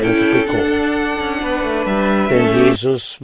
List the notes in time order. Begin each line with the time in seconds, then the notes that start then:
0.00 C#4 E4 A4 G5
0.46 D4 F#5
1.20 C#4
1.42 B3 B4
1.62 A3
1.85 G3 E5
2.29 A3 C#4 A4
2.52 G4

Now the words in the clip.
Entrückung. Denn Jesus